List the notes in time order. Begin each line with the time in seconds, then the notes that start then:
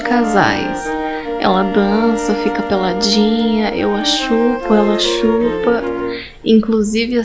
0.00 A#3 D4 A#4 F5
0.20 G#3
0.41 G3 G5
0.60 F3
0.83 D#3 D#4
1.23 A#3 D4 F5
3.75 D#4 G5
3.99 D4
4.17 C4 C5
4.38 A#3
4.60 A3 F4 F5
4.83 D#5
5.02 A#3 C#5
5.20 A#4
5.39 F3 D#4 A4 C5
5.60 C#4 A#4
5.81 A#2 F4